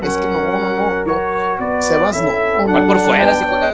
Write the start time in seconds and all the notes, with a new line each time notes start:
0.00 F#3 C#4 A#4 F#5
1.06 F#4 C#5
1.59 B3 B4 D5
2.11 C#4 E4 A4 E5
2.65 D4 F#5
3.19 B3 B4 G5
3.46 C#5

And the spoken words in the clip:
Es que no, no, no. Yo, Sebas, no. no, ¿Cuál no, por no, fuera? no. Si juega